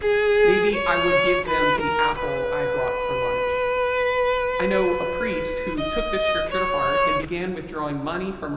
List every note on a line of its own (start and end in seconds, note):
0.01 0.72 G#4
0.72 1.44 C#5
1.46 1.78 B4
1.78 2.14 A#4
2.15 5.76 B4
5.77 6.49 D#5
6.50 7.23 C#5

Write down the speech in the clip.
Maybe I would give them the apple I brought for lunch. I know a priest who took this scripture to heart and began withdrawing money from